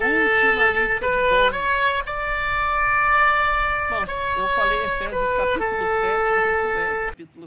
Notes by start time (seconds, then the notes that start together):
0.00 A4
1.01 B4
1.52 C#5
2.06 D5
4.07 C#5
5.11 B4
5.59 A4